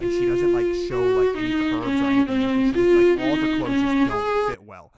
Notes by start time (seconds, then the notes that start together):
0.01 F4
0.90 F#4
1.34 D#4
1.83 C#4
2.26 C4
2.75 F4
3.17 D#4
3.66 C#4
4.09 G#4